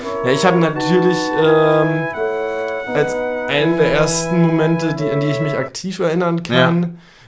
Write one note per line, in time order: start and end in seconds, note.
0.00 0.71 C#4
0.00 0.71 E4
0.00 0.72 A#4
0.00 0.74 C#5
0.71 1.41 D#4
0.71 1.45 F#4
0.71 2.13 B4
0.71 1.45 A5
1.42 2.13 E4
1.42 2.85 E4
1.42 2.13 G#5
2.13 2.85 A3
2.13 2.86 C#5
2.13 3.54 F#5
2.85 3.57 B3
2.85 3.54 D#4
2.85 4.96 B4
3.54 4.98 E3
3.54 5.66 E4
3.54 4.95 G#5
4.96 5.68 A3
4.96 5.66 C#5
4.96 5.68 E5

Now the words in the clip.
Ja, ich habe natürlich ähm, als einen der ersten Momente, die, an die ich mich aktiv erinnern kann,